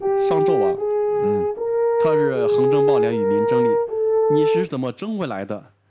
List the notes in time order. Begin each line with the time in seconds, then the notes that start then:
0.00 G4
0.77 G#4
1.57 A#4
2.32 G#4
3.09 A#4
3.89 A4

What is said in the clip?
商纣王，嗯，他是横征暴敛，与民争利，你是怎么争回来的？